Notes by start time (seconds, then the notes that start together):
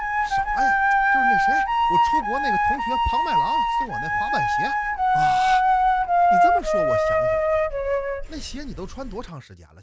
0.00 G#5
0.30 G5
0.44 G#5
0.57 G5
1.66 A#5
2.21 G#5
2.77 A#5
3.88 G#5
4.95 F#5
6.06 F5
6.62 D#5
7.70 C#5